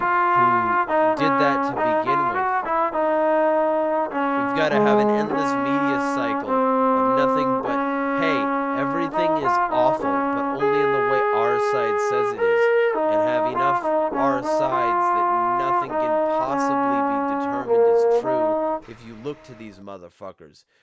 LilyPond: \new Staff \with { instrumentName = "trombone" } { \time 4/4 \tempo 4 = 102 f'4. dis'8 cis'4 dis'8 f'8 | fis'8 e'8 dis'2 cis'4 | gis4 cis'2 c'4~ | c'4 cis'2~ cis'8 dis'8 |
f'8 dis'8 cis'4 gis'2~ | gis'4 ais'4 dis'4 f'8 dis'8 | cis'8 dis'8 f'2 dis'4 | cis'2 ais4 dis'4 | }